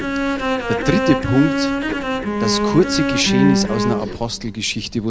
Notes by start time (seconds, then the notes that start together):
0.00 C#4
0.39 C4
0.60 A#3
0.81 C4
1.23 C#4
1.82 D#4
1.92 C#4
2.01 C4
2.24 G#3
2.83 C#4
3.25 G3
3.66 G#3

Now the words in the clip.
Der dritte Punkt, das kurze Geschehnis aus einer Apostelgeschichte, wo